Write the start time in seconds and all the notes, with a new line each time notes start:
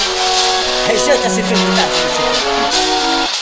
0.00 A#3 F#4 C#5 F#5
0.61 B3 D#5
0.92 B4
1.23 F#3 C#5
1.50 A#4
1.79 B3 B4 D#5
2.12 A#4 D#5
2.38 C#4 G#4 C#5 F5
2.68 D#4 F#4 B4 F#5
2.84 A#4
2.99 C#4 E4